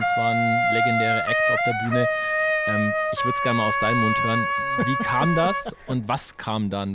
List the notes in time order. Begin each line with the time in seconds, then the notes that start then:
0.00 F5
1.26 D#5
1.56 F5
1.71 F#5
1.91 D#5
3.16 C#5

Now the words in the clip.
Es waren legendäre Acts auf der Bühne. Ähm, ich würde es gerne mal aus deinem Mund hören. Wie kam das und was kam dann?